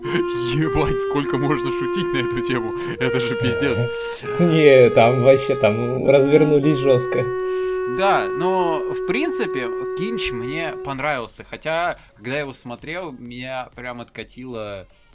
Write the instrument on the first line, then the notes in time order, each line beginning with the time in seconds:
clarinet
0.00 F4
0.60 G4
1.21 F4
2.96 A#4
4.22 G#4
6.00 C#4
6.59 F#4